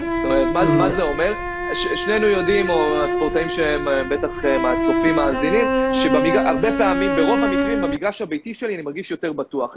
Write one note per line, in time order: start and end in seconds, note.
0.00 0.88 E4
0.91 4.43 F4
4.43 5.31 E4
5.33 6.63 C4
6.63 7.95 C#4